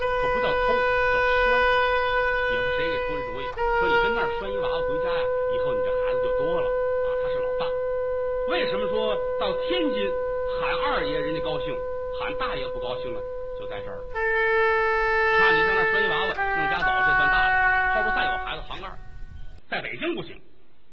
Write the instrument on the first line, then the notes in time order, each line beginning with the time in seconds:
oboe
0.00 B4
3.56 A#4
4.44 B4
14.14 A4
16.36 G4
16.80 F#4